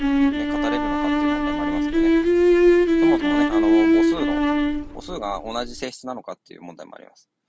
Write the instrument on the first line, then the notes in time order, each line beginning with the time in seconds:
viola
0.00 C#4
0.32 D4
1.93 E4
2.24 F4
2.87 E4
3.21 D4
3.51 E4
4.18 D4